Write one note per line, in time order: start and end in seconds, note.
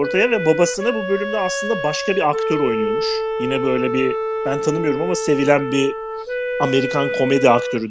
0.00 0.76 B4
0.78 2.30 C#5
2.30 6.26 A4
6.26 7.78 B4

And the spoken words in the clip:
ortaya ve babasını bu bölümde aslında başka bir aktör oynuyormuş. Yine böyle bir ben tanımıyorum ama sevilen bir Amerikan komedi aktörü